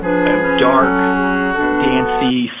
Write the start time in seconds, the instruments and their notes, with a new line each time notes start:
0.00 bassoon F3, clarinet D4, oboe G#4, flute B4
0.40 clarinet C#4
0.78 bassoon F#3, oboe F#4, flute A4
1.14 flute G#4
1.53 bassoon B2, clarinet D4, flute A4
1.94 clarinet B3